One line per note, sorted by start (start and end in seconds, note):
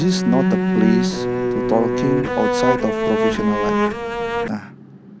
0.00 1.11 F#3
1.12 2.23 B2
2.26 2.79 B3
2.79 3.34 A3
3.36 3.91 G#3
3.91 4.46 A#3